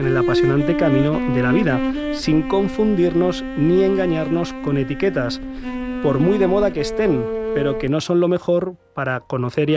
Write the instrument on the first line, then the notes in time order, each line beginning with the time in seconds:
viola
0.00 F4
0.57 D4
1.11 B3
1.68 C4
1.93 D4
2.23 C4
5.61 B3
6.77 A3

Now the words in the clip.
en el apasionante camino de la vida, sin confundirnos ni engañarnos con etiquetas, por muy de moda que estén, pero que no son lo mejor para conocer y